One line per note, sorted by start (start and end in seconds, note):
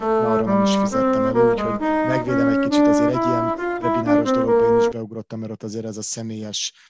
0.00 0.44 A3
0.45 0.90 G3
0.90 1.33 C4
1.33 1.56 A#3
1.57 1.79 G#3
1.79 2.24 D#4
2.26 2.69 C#4
2.69 3.12 D4
3.12 3.57 E4
3.57 3.79 F4
3.81 4.04 E4
4.05 4.24 D4
4.24 4.46 C4
4.46 4.91 A#3